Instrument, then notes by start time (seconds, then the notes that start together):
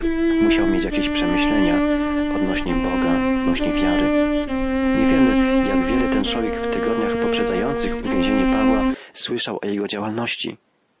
viola
0.02 E4
0.90 D4
2.67 C4
3.58 D4
4.47 C4
6.24 A#3
8.04 C4